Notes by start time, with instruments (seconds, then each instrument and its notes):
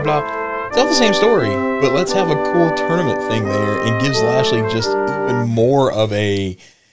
0.00 tuba A3, trombone E4, horn A4, trumpet C5
0.70 tuba B3, trombone D4, horn G4, trumpet D5
1.38 tuba C4, trombone C4, trumpet E5
2.07 tuba B3, trombone D4, trumpet D5
3.43 tuba C4, trombone C4, trumpet D#5
4.11 tuba F#3, trombone A3, horn A4
4.45 trumpet D5
4.63 trumpet C5
4.79 tuba G3, trombone D4, horn G4, trumpet A#4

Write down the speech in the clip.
blah. Tell the same story, but let's have a cool tournament thing there and gives Lashley just even more of a